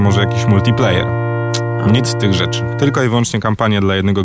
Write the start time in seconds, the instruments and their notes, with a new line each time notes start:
0.00 tuba A#2, horn D4, saxophone F4, trumpet A#4